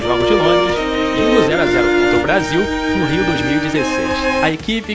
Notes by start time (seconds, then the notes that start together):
0.00 A#3 F4 A#4 D5
0.75 C4 D#4 D#5
1.15 A4
1.48 D4 F4 F5
1.55 A#4
2.25 D#4 G5
2.99 D4
3.75 C4 C5 G#5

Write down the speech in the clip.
Jogos de Londres e no 0 a 0 contra o Brasil no Rio 2016. A equipe